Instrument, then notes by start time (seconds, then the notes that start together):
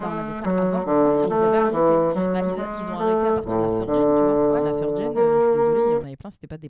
bassoon
0.00 A3
0.44 F#3
0.85 D3
1.29 A3
1.72 E3
2.14 F#3
2.56 G#3
2.97 A3
3.45 A2
3.86 D3
5.14 A#3